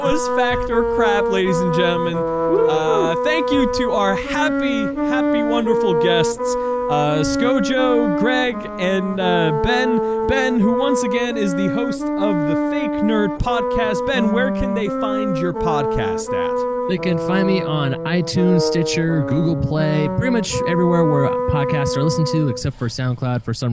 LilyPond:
\new Staff \with { instrumentName = "bassoon" } { \time 4/4 \tempo 4 = 85 b4 ais4 b4 e4 | b2 cis'4 d'4 | ais4 b4 cis'4 d'4 | gis4 a2 b4 |
cis'4 d'2 b4 | g4 c'4 a4 b4 | e2 dis4 cis4 | fis4 b2. | }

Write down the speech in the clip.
was fact or crap, ladies and gentlemen. Uh, thank you to our happy, happy, wonderful guests, uh, Skojo, Greg, and uh, Ben. Ben, who once again is the host of the Fake Nerd Podcast. Ben, where can they find your podcast at? They can find me on iTunes, Stitcher, Google Play, pretty much everywhere where podcasts are listened to, except for SoundCloud. For some